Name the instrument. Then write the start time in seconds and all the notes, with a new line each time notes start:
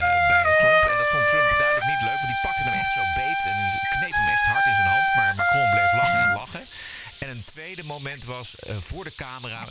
trumpet
0.00 F5
0.44 D#5
0.88 D5
1.80 G5
4.11 G#5
4.54 G5
5.37 F5